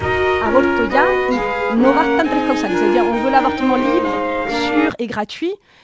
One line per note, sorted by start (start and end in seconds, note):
0.00 0.45 D#4
0.00 0.43 F#4
0.00 0.89 A#4
0.00 0.46 D#5
0.43 0.90 C#4
0.43 0.88 F4
0.43 0.89 A#4
0.89 1.33 B3
0.89 1.35 F#4
0.89 1.78 B4
0.89 1.31 D#5
1.31 1.78 G#3
1.31 1.77 G#4
1.31 1.76 F5
1.77 2.22 C#4
1.77 2.23 A#4
1.77 2.24 F#5
1.84 2.23 A#3
2.23 2.66 C4
2.23 2.67 D#4
2.23 2.69 G#4
2.23 3.11 G#5
2.66 3.11 D4
2.66 3.12 F4
2.66 3.58 A#4
3.11 3.34 D#4
3.11 4.48 D#4
3.11 4.01 G5
3.34 3.56 D4
3.56 3.78 C4
3.56 4.47 C5
3.81 4.02 A#3
4.02 4.46 G#3
4.02 4.90 F5
4.48 4.90 A#3
4.48 4.90 D4
4.48 4.71 A#4
4.71 4.90 G#4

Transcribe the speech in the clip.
avorto ya y no bastan tres causales. C'est-à-dire, on veut l'avortement libre, sûr et gratuit.